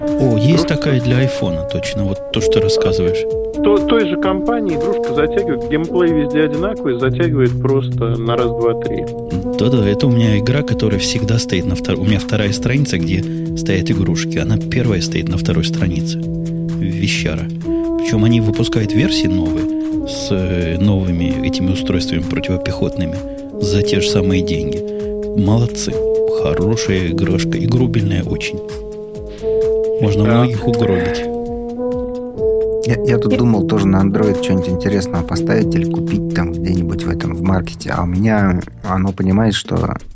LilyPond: \new Staff \with { instrumentName = "tuba" } { \time 4/4 \tempo 4 = 51 d'4 cis'4 a4 d'4 | ais4 b4 b,4 ais4 | b2. e4~ | e2. e'4 |
dis'4 cis'4 c'4 cis'4 | gis2 a4 e4 | gis4 a4 ais4 b8 a8 | gis8 e8 b4 e2 | }